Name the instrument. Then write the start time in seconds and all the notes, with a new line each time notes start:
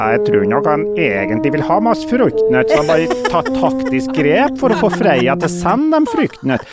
tuba
0.01 G#3
1.15 D#4
2.31 A3
2.88 B3
3.45 C4
4.62 F3